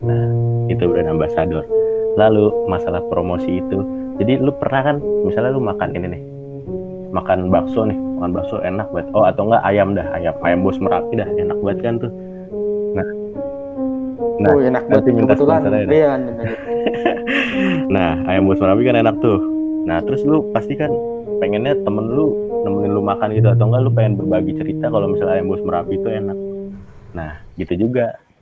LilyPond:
\new Staff \with { instrumentName = "tuba" } { \time 4/4 \tempo 4 = 72 ais,4 ais4 a4 ais4 | c'4 cis'4 gis4 cis4 | fis4 c'4 cis'4 cis4 | cis'8 c'8 ais8 gis8 fis4 gis4 |
cis'8 c'8 ais4 c'4 cis'4 | ais4 c'4 d'4 dis'4 | gis4 ais8 gis8 g8 gis8 ais4 | ais,4 dis4 gis4 g4 | }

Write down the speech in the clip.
Nah, itu brand ambassador. Lalu masalah promosi itu. Jadi lu pernah kan misalnya lu makan ini nih. Makan bakso nih, makan bakso enak banget. Oh, atau enggak ayam dah, ayam ayam bos Merapi dah, enak banget kan tuh. Nah. Nah, oh, enak banget. minta Kebetulan. Iya, lanjut. Nah, ayam bos Merapi kan enak tuh. Nah, terus lu pasti kan pengennya temen lu nemenin lu makan gitu atau enggak lu pengen berbagi cerita kalau misalnya ayam bos Merapi itu enak. Nah, gitu juga